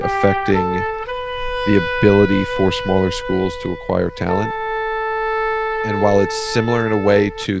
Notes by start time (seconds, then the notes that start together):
0.00 G4
0.53 A4
1.07 B4
4.27 A4